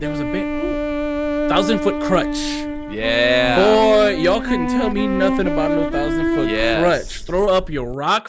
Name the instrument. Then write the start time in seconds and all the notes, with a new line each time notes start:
viola
0.00 D4
3.00 C4
4.45 B3
4.94 C4
5.44 D4
5.91 E4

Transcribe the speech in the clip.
There was a band. Who? Thousand Foot Crutch. Yeah. Boy, y'all couldn't tell me nothing about no thousand foot yes. crutch. Throw up your rock